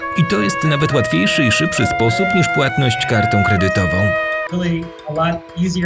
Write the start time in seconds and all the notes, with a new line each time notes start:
0.00 C#5
0.90 D#5
1.79 F5
2.67 F#5
3.13 F5
3.57 D#5